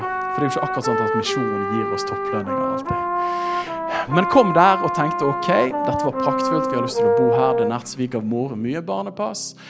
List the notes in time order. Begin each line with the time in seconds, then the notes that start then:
0.00 F#4
0.83 A4
1.25 G4
2.45 C4
2.84 F4
3.66 E4
4.10 F4
5.70 D4
6.11 C4
6.92 A#3